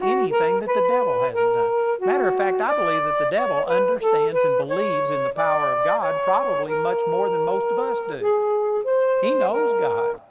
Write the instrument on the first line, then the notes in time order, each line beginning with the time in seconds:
saxophone
0.00 F#4
0.30 A#4
0.65 B4
1.32 A#4
1.98 F#4
2.67 D5
3.34 C#5
3.65 B4
4.00 A4
4.31 B4
4.67 C#5
5.35 D5
5.99 C#5
6.66 A#4
8.19 G#4
8.83 C5
9.49 A#4